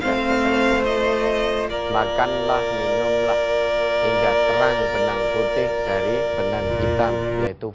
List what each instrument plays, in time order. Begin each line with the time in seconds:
0.00 cello A3, viola C4, violin C5 F5
0.84 viola F4, violin D#5
1.68 cello A#3, violin A#4 D5
6.69 cello A#2